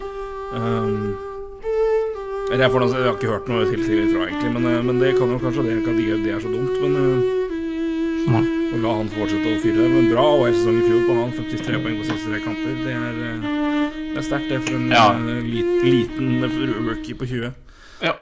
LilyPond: \new Staff \with { instrumentName = "viola" } { \time 4/4 \tempo 4 = 112 g'2. a'4 | g'2~ g'8 fis'8 e'4 | d'8 e'8 fis'4 e'2 | fis'2 e'2~ |
e'4 dis'4 e'4 f'4~ | f'4 dis'2.~ | dis'4 d'4 dis'2~ | dis'4 f'4 dis'2 | }